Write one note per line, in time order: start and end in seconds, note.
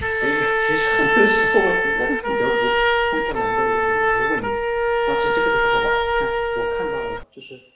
0.01 2.23 A4
2.23 3.34 A#4
3.34 4.41 A4
4.41 7.19 A#4